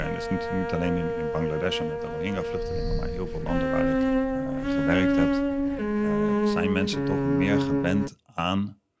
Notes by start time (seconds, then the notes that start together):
0.01 A#3
3.48 C4
4.63 C#4
5.77 G#3
6.92 C#3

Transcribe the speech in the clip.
En dat is natuurlijk niet alleen in, in Bangladesh en met de Rohingya-vluchtelingen, maar heel veel landen waar ik uh, gewerkt heb, zijn mensen toch meer gewend aan,